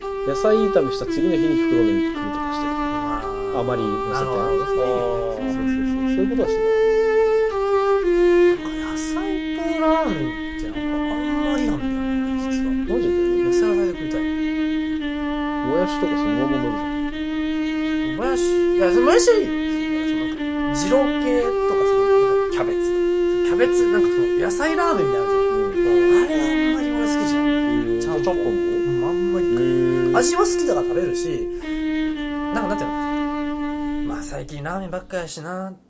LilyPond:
\new Staff \with { instrumentName = "viola" } { \time 4/4 \tempo 4 = 56 g'4 e'4 d'4 g'4~ | g'4 c'4 a'4 g'8 f'8 | dis'2 d'4 c'4 | f'4 dis'4 d'2 |
dis'4 f'4 dis'4 d'4 | g'4 f'2 g'4 | f'8 dis'8 d'4 f'2~ | f'4. dis'8 d'2 | }